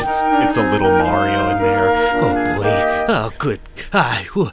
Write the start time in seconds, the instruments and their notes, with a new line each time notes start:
0.00 clarinet D#4, bassoon D#4, oboe A#4, flute G5
0.30 bassoon D4
0.52 bassoon C4, oboe G#4, flute G#5
0.79 bassoon A#3, oboe A#4, flute G5
1.04 bassoon G#3, oboe C5, flute F5
1.58 bassoon A#3, oboe A#4
2.09 bassoon A#2, clarinet D4
2.34 oboe G#4
2.58 bassoon D#3, clarinet A#3, oboe G4, flute D#5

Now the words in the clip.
it's it's a little Mario in there. Oh boy! Oh good! I,